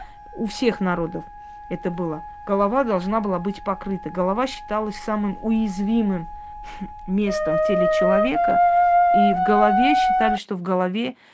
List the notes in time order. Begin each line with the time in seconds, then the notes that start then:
0.00 G#5
7.25 D#5
8.32 F5
9.33 F#5